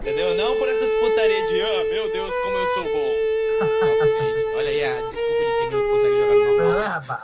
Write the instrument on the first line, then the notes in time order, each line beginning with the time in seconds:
violin
0.04 A4
2.28 B4
2.84 A4
5.14 A#4
5.71 G#4